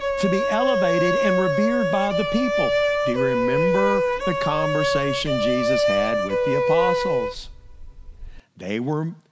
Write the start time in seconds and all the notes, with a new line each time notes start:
0.00 C#5
2.10 D5
3.14 B4
4.19 C#5
5.26 D5
6.29 B4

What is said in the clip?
to be elevated and revered by the people. Do you remember the conversation Jesus had with the apostles? They were